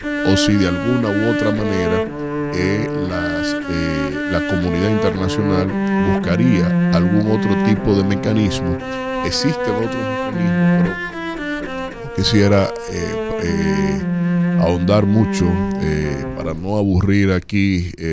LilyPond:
\new Staff \with { instrumentName = "cello" } { \time 4/4 \tempo 4 = 116 d'4 cis'4 d'4 a4 | d2 d'4 cis'4 | d'4 a4 d4 g4 | f2 g4 c4~ |
c4 c'4 b4 c'4 | f4 f'8 e'8 d'8 c'8 ais4~ | ais4 a4 g4 f4~ | f4 g2 c4 | }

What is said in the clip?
o si de alguna u otra manera eh, la comunidad internacional buscaría algún otro tipo de mecanismo. Existen otros mecanismos, pero no quisiera eh, eh, ahondar mucho eh, para no aburrir aquí